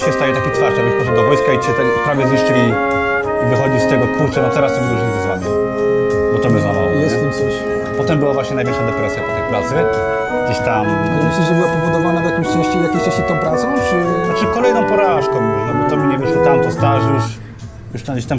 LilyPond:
<<
  \new Staff \with { instrumentName = "trumpet" } { \time 4/4 \tempo 4 = 111 dis''2. d''4 | dis''4 f''4 dis''2 | fis''2 dis''2~ | dis''1 |
e''2 fis''2 | gis''2. fis''4 | e''4 d''4 cis''4 b'4 | a'2 b'4 a'4 | }
  \new Staff \with { instrumentName = "horn" } { \time 4/4 c''4 ais'4 c''4 ais'4 | gis'1 | cis''4 ais'4 gis'2~ | gis'1~ |
gis'2 cis''4 b'4~ | b'1 | cis''4 b'4 a'4 b'8 g'8~ | g'4 fis'4 gis'4 e'4 | }
  \new Staff \with { instrumentName = "trombone" } { \time 4/4 g'2 f'2 | dis'4 cis'4 dis'2 | cis'2 c'2~ | c'1 |
cis'4 e'2 dis'4 | e'2. fis'4~ | fis'2~ fis'8 e'8 d'4 | e'4 d'8 cis'8 b4 cis'4 | }
  \new Staff \with { instrumentName = "tuba" } { \time 4/4 c'4 g4 a4 ais4 | c'4 cis'2 c'4 | ais4 fis4 gis2~ | gis1 |
cis'4. b8 a4 b4 | e2 e'4 dis'4 | ais4 b4 fis4 g4 | cis4 d4 e4 a,4 | }
>>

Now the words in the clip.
się staje taki twarz, abyś poszedł do wojska i cię tak prawie zniszczyli i wychodzi z tego, kurczę, no teraz sobie już nic nie złamie. Bo to mnie złamało, no Jest nie? w tym coś. Potem była właśnie największa depresja po tej pracy. Gdzieś tam Ale myślisz, że była powodowana w jakimś części, jakiejś części tą pracą, czy... Znaczy kolejną porażką już, no bo to mi nie wyszło tamto staż już, już tam, gdzieś tam